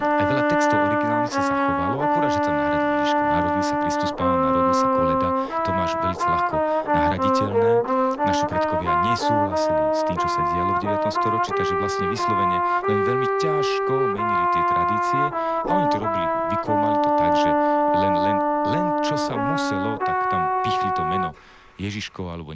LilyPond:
\new Staff \with { instrumentName = "trombone" } { \time 4/4 \tempo 4 = 90 d'2 cis'4 d'4~ | d'2~ d'16 c'4.~ c'16~ | c'16 e'4 f'8 dis'8 d'8 c'8 ais8 c'16~ | c'16 d'8 dis'8 f'8 d'8 dis'4 f'8.~ |
f'16 dis'8 f'8 g'4 f'4 g'8.~ | g'4~ g'16 f'4.~ f'16 e'8 d'8 | e'4 d'2.~ | d'4 cis'4 fis'2 | }